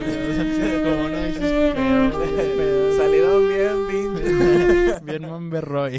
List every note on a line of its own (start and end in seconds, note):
0.00 1.40 D#4
1.40 1.75 D4
1.75 2.10 C4
2.12 4.22 G4
4.22 4.93 F4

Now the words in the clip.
güey. O sea, como no dices pedo, bien pedas. Salieron bien pinches. bien Monberroy.